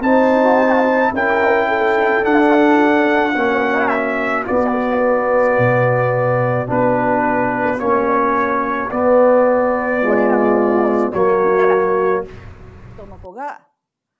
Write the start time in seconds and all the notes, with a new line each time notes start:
0.00 C4 D#4 C5 A5
1.12 C#4 E4 A#4 G5
1.68 A4
2.22 D4 F#5
3.34 A#3 C#4 F#4
3.88 E5
4.45 B3 D5
5.58 B2
6.66 B3 D4 B4
7.78 A#3 C#4 C#5
8.90 B3 D5
10.01 G#3 F4
11.12 F#3 A#3 F#4 C#5